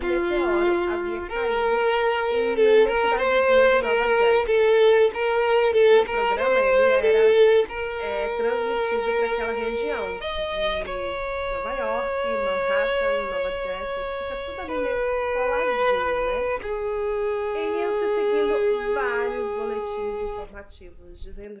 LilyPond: \new Staff \with { instrumentName = "violin" } { \time 4/4 \tempo 4 = 94 f'2 ais'2 | a'8 ais'8 c''4 ais'4 a'4 | ais'4 a'8 ais'8 c''4 a'4 | ais'1 |
dis''4 cis''2.~ | cis''2. b'4~ | b'2 gis'2~ | gis'1 | }